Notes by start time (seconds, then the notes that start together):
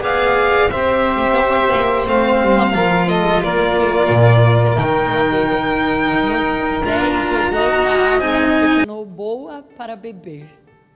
0.00 B3 G#4 D5 F5
0.70 C4 G4 C5 E5
1.74 A#3
2.06 A3 C4 F5
2.41 G3
2.72 F3 F4 A#4
3.08 A4 D#5
3.43 A#3 A#4 D5
4.09 A#2
4.77 D#3 D#4 G5
6.13 D#4
6.84 D4 F4 A#5
7.51 D#4 F#4 D#5
8.18 C4 D#4 G#5